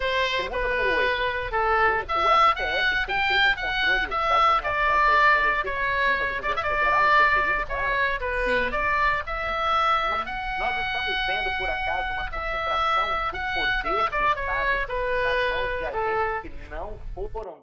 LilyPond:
\new Staff \with { instrumentName = "oboe" } { \time 4/4 \tempo 4 = 117 c''4 b'2 a'4 | e''4 fis''4 g''4 fis''4 | e''4 d''2 cis''4~ | cis''8 d''16 e''16 d''2 cis''4 |
b'4 d''4 e''2 | fis''1 | e''2 fis''4 e''8 d''8 | cis''4 b'2 a'4 | }